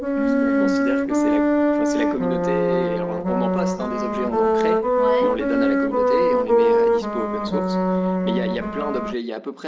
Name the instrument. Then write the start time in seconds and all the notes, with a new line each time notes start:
bassoon
0.00 C#4
1.08 D4
2.19 F3
3.23 F#3
3.77 G#3
4.30 A3
4.81 B3
5.38 C#4
5.90 B3
6.47 A#3
7.00 G#3
7.50 F#3
8.60 G#3